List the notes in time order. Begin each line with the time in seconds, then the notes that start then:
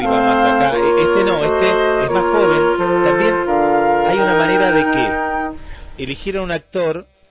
0.00 A3 C4 C5 F5
0.69 A#3 F4 A#4 C#5
1.39 A3 F#4 C5 D#5
2.06 A#3 F4 A#4 C#5
2.77 F3 A4 C5
3.45 D3 A#4 F5
4.15 D#3 D#4 G5
4.84 D#4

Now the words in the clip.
iba más acá. E, este no, este es más joven. También hay una manera de que eligieron un actor